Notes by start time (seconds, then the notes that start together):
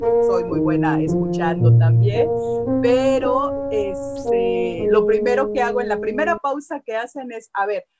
0.01 A#3
0.51 D#3
1.07 F3
1.59 A#2
2.14 A#3
2.66 C4
3.21 C#4
4.25 A#3
4.79 G#3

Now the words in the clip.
soy muy buena escuchando también, pero este, lo primero que hago en la primera pausa que hacen es, a ver,